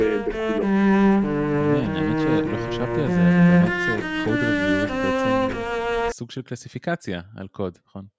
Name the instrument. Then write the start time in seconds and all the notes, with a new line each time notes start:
cello
0.00 A#3
0.32 A3
0.61 G3
1.22 D3
1.84 D#3
2.45 A#2
3.05 F3
3.67 F4
4.01 D#4
4.28 D4
4.88 C4
5.52 A#3